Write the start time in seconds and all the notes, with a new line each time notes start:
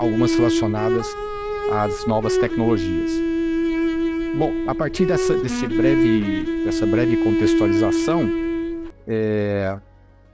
0.00 E4
0.76 F#4
0.99 G#4
2.22 F#4
2.49 E4
4.95 F#4
5.47 B3
5.70 E4
6.23 D#4
6.44 E4